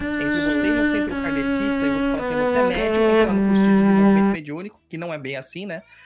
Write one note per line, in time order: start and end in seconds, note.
0.00 1.09 D4
1.10 2.18 C#4
2.18 2.73 B3
2.76 3.27 A3
3.27 4.35 G3